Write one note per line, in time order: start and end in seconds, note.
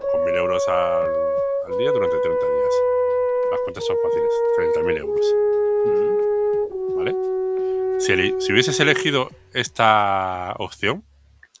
0.00 1.67 C#5
1.67 3.75 B4
3.77 5.02 A#4
5.02 6.69 G#4
6.70 9.20 F#4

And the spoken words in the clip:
Con mil euros al, al día durante 30 días. Las cuentas son fáciles, 30.000 euros. Mm. ¿Vale? Si, hubieses elegido esta opción,